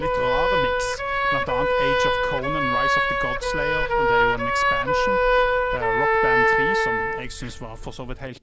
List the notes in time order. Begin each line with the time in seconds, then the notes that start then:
0.00 B4
0.98 C#5
1.47 B4
2.42 C#5
3.41 B4
3.89 A#4
4.37 C#5
4.85 B4
5.80 A4